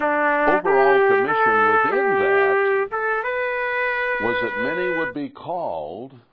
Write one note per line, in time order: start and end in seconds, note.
0.00 0.62 D4
0.65 1.27 G4
1.27 1.91 A4
1.91 2.87 G4
2.91 3.23 A4
3.23 5.15 B4